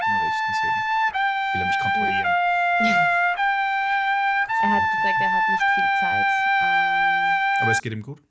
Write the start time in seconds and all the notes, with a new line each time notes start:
0.00 A5
1.13 G5
2.24 F5
3.36 G5
4.48 A5
5.59 G5